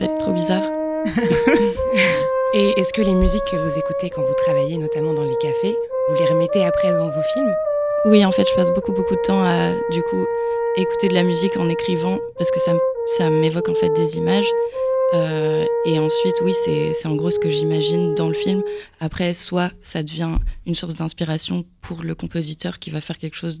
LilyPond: \new Staff \with { instrumentName = "horn" } { \time 4/4 \tempo 4 = 102 dis'2 ais'4 c''4~ | c''4 cis''2 c''4 | ais'2 c''4 d''4 | dis''4 d''4 c''4 ais'4~ |
ais'1~ | ais'4 c''4 ais'4 a'4 | ais'4 c''4 ais'2~ | ais'4 gis'2. | }